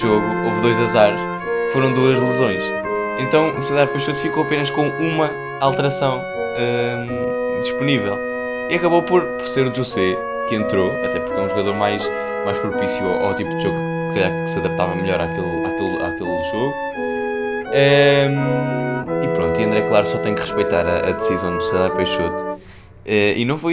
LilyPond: <<
  \new Staff \with { instrumentName = "trumpet" } { \time 4/4 \tempo 4 = 85 c''2 cis''4 dis''4 | c''4 cis''2. | fis''2 dis''2~ | dis''2 cis''4 dis''4 |
e''2 fis''4 gis''4~ | gis''2. a''4 | gis''4 fis''2 e''4~ | e''4 b'4 cis''4 d''4 | }
  \new Staff \with { instrumentName = "horn" } { \time 4/4 a'2 ais'2 | gis'1 | cis''2 b'2~ | b'2 cis''4. b'8~ |
b'8 ais'8 b'2.~ | b'2. cis''4 | gis'4 cis''4 b'8 fis'8 gis'4~ | gis'4 b'4 a'2 | }
  \new Staff \with { instrumentName = "trombone" } { \time 4/4 f'2. dis'4~ | dis'4 f'2. | fis'1~ | fis'1 |
e'8 fis'8 gis'4 dis'4 e'4~ | e'1~ | e'2 dis'4 b4~ | b4 e'2 d'4 | }
  \new Staff \with { instrumentName = "tuba" } { \time 4/4 f2 ais8 gis8 g4 | gis4 cis2. | fis4 ais4 b2~ | b2 ais4 b4 |
cis'4 gis4 b4 e4~ | e2 e'4 cis'4 | b4 a4 b4 e4~ | e4 gis4 a4 fis4 | }
>>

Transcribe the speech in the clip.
jogo, houve dois azares, foram duas lesões. Então o César Peixoto ficou apenas com uma alteração uh, disponível. E acabou por, por ser o José que entrou, até porque é um jogador mais, mais propício ao, ao tipo de jogo que, que se adaptava melhor àquele, àquele, àquele jogo. Um, e pronto, e André Claro só tem que respeitar a, a decisão do César Peixoto Uh, e não foi